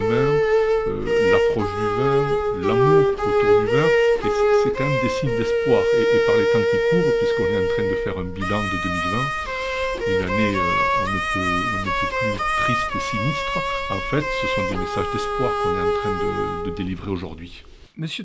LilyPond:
\new Staff \with { instrumentName = "viola" } { \time 4/4 \tempo 4 = 114 a'2 ais'4 gis'4~ | gis'4 g'4 gis'4 ais'4 | gis'4 c''4 ais'2~ | ais'1 |
dis''2 c''4 ais'8 c''8 | cis''4 dis''4. cis''8 c''8 dis''8~ | dis''8 cis''2~ cis''8 c''4 | gis'1 | }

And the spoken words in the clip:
main, euh, l'approche du vin, l'amour autour du vin, et c'est quand même des signes d'espoir. Et, par les temps qui courent, puisqu'on est en train de faire un bilan de 2020, une année euh, on, ne peut, on ne peut plus triste et sinistre, en fait, ce sont des messages d'espoir qu'on est en train de délivrer aujourd'hui. Monsieur